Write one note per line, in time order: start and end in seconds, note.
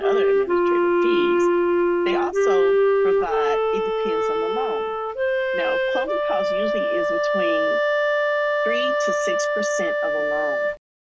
0.00 0.46 G4
0.46 2.32 F4
2.32 3.26 G4
3.27 5.14 A4
5.15 6.06 C5
6.06 10.75 D5